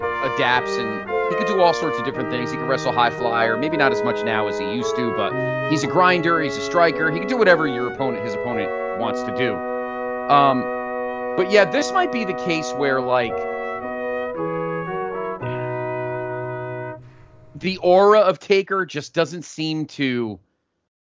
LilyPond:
<<
  \new Staff \with { instrumentName = "trumpet" } { \time 4/4 \tempo 4 = 113 d''4 dis''4 f''8 dis''8 d''4 | dis''2. b'4~ | b'4 cis''4 dis''4 e''4~ | e''2 fis''4 e''4~ |
e''4 dis''2.~ | dis''1~ | dis''4 e''4 dis''4 cis''4~ | cis''4 b'2. | }
  \new Staff \with { instrumentName = "horn" } { \time 4/4 ais'2 c''4 ais'4~ | ais'2. gis'4~ | gis'4. fis'4 gis'4.~ | gis'2 fis'4 b'4 |
cis''4 b'2.~ | b'1~ | b'4 cis''4 b'2 | ais'4 fis'2. | }
  \new Staff \with { instrumentName = "trombone" } { \time 4/4 f'4 g'4 f'2 | g'2 dis'2~ | dis'4 e'4 dis'4 cis'4~ | cis'2. gis'4 |
fis'1~ | fis'1~ | fis'2. gis'4 | fis'8 e'8 dis'2. | }
  \new Staff \with { instrumentName = "tuba" } { \time 4/4 ais4 g4 a4 ais4 | dis2 g4 gis4~ | gis4 a4 c4 cis4 | cis'4 b4 ais4 gis4 |
ais4 b2.~ | b1~ | b4 ais4 b4 e4 | fis4 b,2. | }
>>